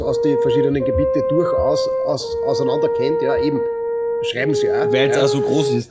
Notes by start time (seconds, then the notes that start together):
0.00 A#4
0.78 C5
2.20 A#4
4.36 G#4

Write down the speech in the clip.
aus den verschiedenen Gebieten durchaus aus, auseinander kennt, ja, eben schreiben sie auch. Weil es ja. auch so groß ist,